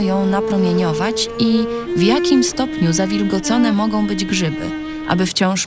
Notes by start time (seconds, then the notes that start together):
0.00 A3
1.25 A#3
1.86 F4
2.53 D#4
3.43 D4
3.76 D#4